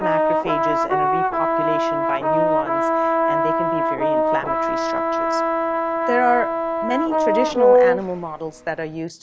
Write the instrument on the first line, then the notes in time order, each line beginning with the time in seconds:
trombone
0.00 D#4
0.47 E4
0.89 F#4
1.32 E4
2.22 D#4
2.66 E4
3.98 D#4
4.45 E4
7.10 D#4
7.53 B3